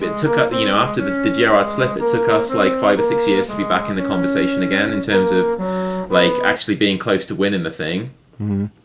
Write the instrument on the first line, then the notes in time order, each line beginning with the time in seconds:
bassoon
0.00 G#3
0.25 A#3
0.50 C4
0.73 G#3
0.97 C#4
1.49 G#3
1.99 A#3
2.47 C4
2.96 A#3
3.47 G#3
3.95 C#4
5.10 A#3
5.57 F#3
6.09 B3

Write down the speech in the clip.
Be, it took us, you know, after the, the Gerrard slip, it took us like five or six years to be back in the conversation again in terms of like actually being close to winning the thing, mm-hmm.